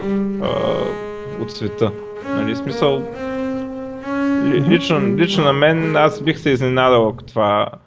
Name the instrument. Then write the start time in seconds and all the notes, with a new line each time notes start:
double bass
0.00 G3
0.45 G#3
2.22 C#4
2.69 A#3
3.14 C4
4.02 C#4
4.92 G3
5.34 D#3
5.80 G#3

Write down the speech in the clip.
а, от света. Нали, смисъл, лично, лично на мен аз бих се изненадал, ако това